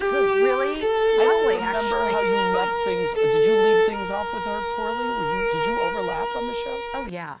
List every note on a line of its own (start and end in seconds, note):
0.00 0.76 G4
0.81 1.58 A4
1.58 3.15 A#4
3.15 3.92 A4
3.92 7.08 A#4